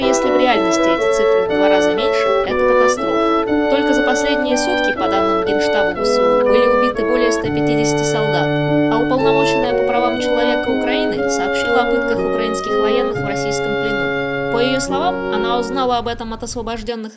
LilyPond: <<
  \new Staff \with { instrumentName = "oboe" } { \time 4/4 \tempo 4 = 121 e''2. fis''4 | e''4 d''4 e''4 fis''4~ | fis''4 g''4 e''4 fis''4 | e''4 d''4 cis''4 fis''4~ |
fis''2~ fis''8 a''4 fis''8~ | fis''2~ fis''8 f''4.~ | f''8 dis''2 f''4.~ | f''2 ais'2 | }
  \new Staff \with { instrumentName = "horn" } { \time 4/4 b'4 a'8 b'8 cis''4 d''4 | cis''4 b'4 a'2~ | a'4 b'4 a'2 | b'2 a'2~ |
a'2~ a'8 cis''4.~ | cis''8 b'4 gis'2 ais'8~ | ais'4. gis'2~ gis'8~ | gis'2 fis'2 | }
  \new Staff \with { instrumentName = "horn" } { \time 4/4 g'8 fis'8 e'4 a'2~ | a'8 g'8 fis'4 e'4 d'4~ | d'2 e'4 d'4 | b2 e'4 d'4~ |
d'2~ d'8 e'4 fis'8 | e'8 d'4 dis'4 cis'4.~ | cis'4. c'4 cis'4.~ | cis'1 | }
  \new Staff \with { instrumentName = "tuba" } { \time 4/4 e'8 d'8 cis'4 a4 d'4 | a4 b4 cis'4 d'4 | cis'4 b4 cis'4 d'4 | gis2 a4 d4~ |
d4. d'4 a4 ais8~ | ais8 b4 c'4 cis'4 ais8~ | ais8 fis4 gis4 cis4.~ | cis2 fis2 | }
>>